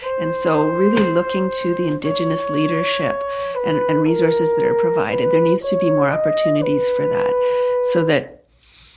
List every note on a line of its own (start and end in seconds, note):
0.02 2.02 C5
2.02 3.54 C#5
3.54 4.05 B4
4.06 5.08 A#4
5.08 5.59 B4
5.61 6.10 C#5
6.10 6.61 D#5
6.61 8.14 B4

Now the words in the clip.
And so, really looking to the Indigenous leadership and, and resources that are provided, there needs to be more opportunities for that so that